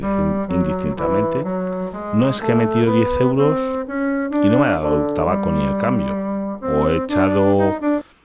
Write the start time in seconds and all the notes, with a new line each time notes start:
0.01 G3
0.47 F#3
0.96 E3
1.43 F#3
1.92 G#3
2.40 A3
2.85 B3
3.37 C4
3.87 C#4
4.30 D4
4.81 D3
5.26 G3
6.60 C4
7.08 D4
7.58 D#4
7.80 D4